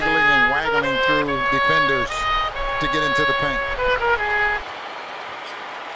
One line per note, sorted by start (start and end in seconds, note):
0.00 0.62 G#4
0.63 0.82 A#4
0.82 1.24 C5
1.27 2.08 C#5
2.08 2.50 D#5
2.54 3.77 C#5
3.77 3.98 B4
3.99 4.17 A#4
4.17 4.59 G#4